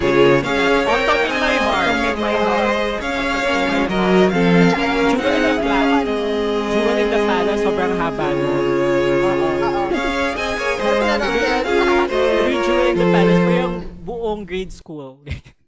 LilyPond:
<<
  \new Staff \with { instrumentName = "violin" } { \time 4/4 \tempo 4 = 139 cis''4 f''4 g''4 gis''4 | f''4 dis''2 f''4~ | f''4 dis''4 f''2 | fis''4 f''4 dis''2~ |
dis''2. cis''4~ | cis''2. f''4 | gis''4 dis''8 f''8 fis''4 f''4 | dis''4 cis''4 c''2 | }
  \new Staff \with { instrumentName = "violin" } { \time 4/4 gis'4 cis''2 dis''4~ | dis''8 cis''8 c''2 cis''4~ | cis''4 ais'4 a'4 ais'4 | gis'1~ |
gis'1~ | gis'2. cis''4 | dis''8 cis''8 c''4 ais'4 gis'8 ais'8 | c''4 ais'4 a'2 | }
  \new Staff \with { instrumentName = "viola" } { \time 4/4 f'4 gis'4 ais'4 gis'4~ | gis'1 | cis'4 fis'4 c'4 cis'4 | dis'4 cis'4 c'2~ |
c'2. f'4~ | f'2. gis'4~ | gis'2 cis'8 dis'8 f'4 | fis'8 f'2.~ f'8 | }
  \new Staff \with { instrumentName = "cello" } { \time 4/4 cis4 cis'4 c'8 ais8 c'4 | cis'4 gis2 cis'4 | ais8 gis8 fis4 f4 ais4 | c'4 cis'4 gis2~ |
gis2. cis4~ | cis2. cis'4 | c'8 ais8 gis4 ais8 c'8 cis'4 | a4 ais4 f2 | }
>>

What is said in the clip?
Winter Sonata. Winter Autumn in Sonata, My Heart. Autumn in My Heart. Autumn in My Heart. Sa channel Ah, 2 Jewel in the Pla- yung ano. Jewel in the Palace, sobrang haba nun. Oo. Oo. Pero pinanood ko yun. Diba yung Jewel in the Palace, parang buong grade school.